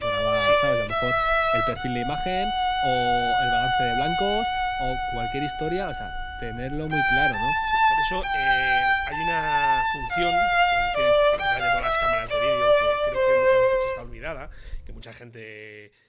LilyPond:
\new Staff \with { instrumentName = "violin" } { \time 4/4 \tempo 4 = 137 d''2 e''2 | fis''1~ | fis''1~ | fis''2.~ fis''8. g''16~ |
g''8. a''2 g''4~ g''16~ | g''8. a''2~ a''16 f''4~ | f''4 d''4 g''8 f''8 e''4 | d''2 c''2 | }